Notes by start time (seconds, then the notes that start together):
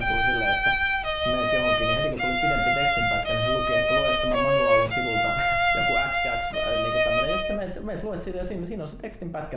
0.00 G5
1.03 D#5
2.18 F5
3.25 D#5
4.33 C#5
4.90 F5
6.53 D#5